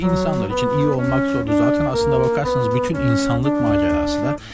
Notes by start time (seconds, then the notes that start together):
0.01 F#3
0.48 B3
0.96 C#4
1.46 D4
1.92 A#3
2.42 B3
2.91 C#4
3.42 D4